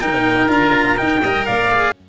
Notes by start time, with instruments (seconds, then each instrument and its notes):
0.00 tuba D#4, cello D#4, oboe A#4, trumpet G5
0.47 tuba D4, cello F4, trumpet A#5
0.97 cello D#4, tuba D#4, trumpet G5
1.21 tuba G3, cello A#4, oboe D#5
1.45 tuba A#3, oboe D5, trumpet F5
1.71 cello G#4